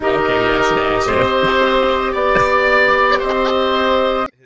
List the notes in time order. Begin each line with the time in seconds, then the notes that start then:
0.00 D#4 G4 A#4 D#5
1.06 C4 C5
2.12 B3 D5
3.19 C4 C5 D#5